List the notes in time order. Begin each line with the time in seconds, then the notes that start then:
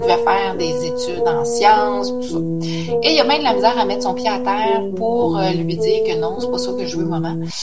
0.00 A#3
0.57 B3
1.17 A#3
1.74 B3
2.29 E3
2.87 A#3
3.47 B3
4.63 G3
4.90 F#3
5.21 E3
5.77 A3
6.36 B3
6.92 E3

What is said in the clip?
devait faire des études en sciences, tout ça. Et il a même de la misère à mettre son pied à terre pour euh, lui dire que non, c'est pas ça que je veux, maman.